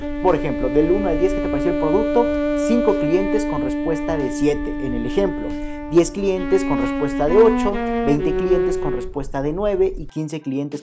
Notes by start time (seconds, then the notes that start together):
0.00 D4
6.35 C#4
7.27 B3
7.72 A#3
8.18 F#3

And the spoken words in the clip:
Por ejemplo, del 1 al 10 que te pareció el producto, 5 clientes con respuesta de 7 en el ejemplo, 10 clientes con respuesta de 8, 20 clientes con respuesta de 9 y 15 clientes